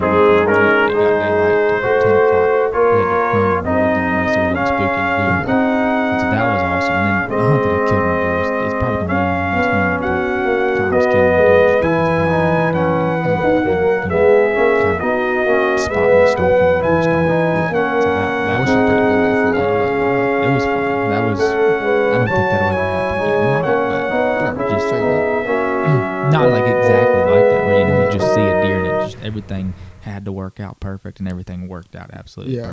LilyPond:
<<
  \new Staff \with { instrumentName = "trumpet" } { \time 4/4 \tempo 4 = 66 gis'8 ais'8 c''2 cis''4 | dis''4 f''4 fis''4 f''4 | dis''2 f''4 fis''4 | dis''4 gis''4 fis''4. e''8~ |
e''8 dis''4 e''8 fis''8 gis''4 fis''8~ | fis''4. f''2 fis''8~ | fis''8 a''8 gis''4 fis''4 e''4~ | e''4 dis''4 e''4 dis''4 | }
  \new Staff \with { instrumentName = "horn" } { \time 4/4 dis'4 gis'4 c''4 ais'4 | gis'1~ | gis'2. fis'4~ | fis'8 b'2~ b'8 ais'8 gis'8~ |
gis'8 fis'4 b'2 ais'8~ | ais'8 gis'2. a'8 | b'8 cis''2~ cis''8 gis'4 | fis'2 b'4 ais'4 | }
  \new Staff \with { instrumentName = "trombone" } { \time 4/4 c'8 cis'8 dis'4 fis'4 f'4 | dis'4 cis'4 dis'4 cis'4 | c'2 cis'2 | b4 e'8 dis'8 cis'8 b8 ais8 b8 |
cis'8 dis'8 cis'8 b4 e'8 dis'8 cis'8~ | cis'8 dis'4 cis'2~ cis'8~ | cis'8 fis'8 e'8 dis'8 cis'8 dis'8 e'8 dis'8 | cis'4 b2 dis'4 | }
  \new Staff \with { instrumentName = "tuba" } { \time 4/4 gis2 a4 ais4 | c'4 cis'4 c'4 cis'4 | gis2 cis'8 b4 ais8 | b8 gis8 e4.~ e16 dis'16 fis8 gis8 |
ais8 b8 ais8 gis8 fis8 e4 ais8~ | ais8 c'4 cis'2 a8 | gis8 fis4 gis8 ais8 b8 cis'8 b8 | ais8 fis8 b8 ais8 gis4 fis4 | }
>>